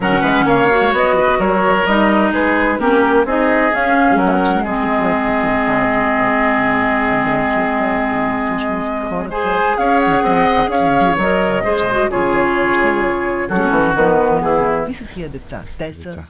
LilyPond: <<
  \new Staff \with { instrumentName = "flute" } { \time 4/4 \tempo 4 = 129 fis''4 f''4 dis''4 cis''4 | dis''4 b'4 ais'4 dis''4 | f''4 fis''4 dis''2~ | dis''1~ |
dis''1 | gis''4 f''8 fis''4. f''4 | dis''2 cis''2~ | cis''4 a'4 b'4 gis'4 | }
  \new Staff \with { instrumentName = "oboe" } { \time 4/4 ais'8 b'8 cis''4. b'8 ais'4~ | ais'4 gis'4 g'4 gis'4~ | gis'4 ais'4 gis'2~ | gis'1~ |
gis'1 | c''4 cis''4 dis''4 cis''4~ | cis''4 c''4 gis'2~ | gis'4 fis'2 e'4 | }
  \new Staff \with { instrumentName = "clarinet" } { \time 4/4 cis'4. fis'2~ fis'8 | dis'2 cis'4 dis'4 | cis'2 c'2~ | c'1~ |
c'1 | gis'1 | ais'4 gis'8 fis'8 f'2~ | f'4 cis'4 b2 | }
  \new Staff \with { instrumentName = "bassoon" } { \time 4/4 fis8 gis8 ais4 b4 fis4 | g4 gis4 ais4 c'4 | cis'4 fis4 gis2~ | gis1~ |
gis1~ | gis4 cis'4 c'4 cis'4 | fis4 gis4 cis2~ | cis4 fis8 e8 dis4 e4 | }
>>